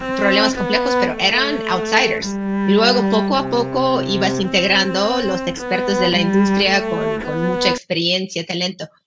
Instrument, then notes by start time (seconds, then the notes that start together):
cello
0.00 C4
0.55 B3
1.10 A3
2.23 G3
3.36 C3
4.44 C4
5.58 B3
6.12 G3
6.64 A3
7.23 B3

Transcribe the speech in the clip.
problemas complejos, pero eran outsiders. Y luego poco a poco ibas integrando los expertos de la industria con, con mucha experiencia, talento.